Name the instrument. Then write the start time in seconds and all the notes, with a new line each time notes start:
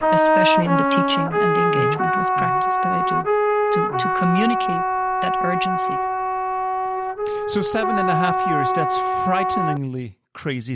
trombone
0.01 D#4
0.65 C#4
1.31 G#4
1.98 F#4
3.25 G#4
3.92 F#4
7.17 G#4
7.81 F#4